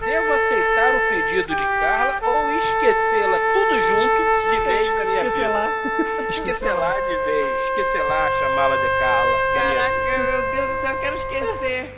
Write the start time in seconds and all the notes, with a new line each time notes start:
0.00 A4
1.48 G4
2.21 A4
6.61 C5